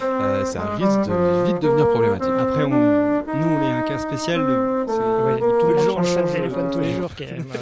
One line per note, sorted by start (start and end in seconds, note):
0.00 0.52 C4
0.57 0.79 G#3
0.79 1.06 G3
1.07 1.61 F3
1.61 2.15 A#3
2.19 2.69 C4
2.69 3.23 D4
3.26 4.33 D#4
4.33 4.86 C4
4.86 5.39 A3
5.39 5.93 A#3
5.95 6.49 F3
6.49 7.03 C#3